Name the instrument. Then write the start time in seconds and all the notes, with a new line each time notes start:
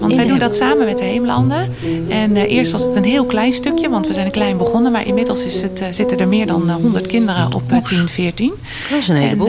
tuba
0.00 E3
0.22 F#3
0.43 G#3
0.66 A3
0.89 B3
1.35 B2
1.82 E3
2.07 F#3
2.28 G#3
2.52 E3
2.77 B3
3.67 E4
3.91 D#4
4.11 C#4
4.36 B3
4.58 A#3
5.06 B3
5.52 F#3
5.99 B3
6.44 E3
6.90 F#3
7.36 B2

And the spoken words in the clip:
Want wij doen dat samen met de Heemlanden. En uh, eerst was het een heel klein stukje, want we zijn klein begonnen. Maar inmiddels is het, uh, zitten er meer dan 100 kinderen op uh, 10, 14. Dat is een heleboel.